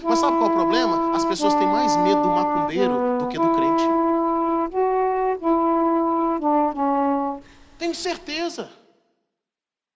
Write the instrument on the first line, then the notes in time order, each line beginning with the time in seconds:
saxophone
0.00 E4
1.36 D4
2.72 B3
3.34 E4
4.69 F#4
5.38 E4
6.39 D4
6.72 C#4